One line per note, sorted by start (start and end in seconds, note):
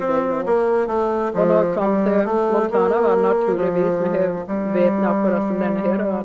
0.00 0.44 C4
0.46 0.87 A#3
0.87 1.32 A3
1.33 1.78 F3
1.79 2.24 G3
2.24 2.69 A3
2.70 3.56 A#3
3.56 4.45 F3
4.47 6.24 G3